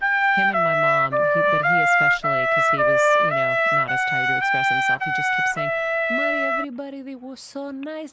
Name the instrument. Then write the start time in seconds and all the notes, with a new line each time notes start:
trumpet
0.00 G5
0.53 E5
1.11 D5
1.62 F5
2.22 E5
2.77 D5
3.30 E5
3.87 F#5
4.41 G5
4.99 F#5
5.56 E5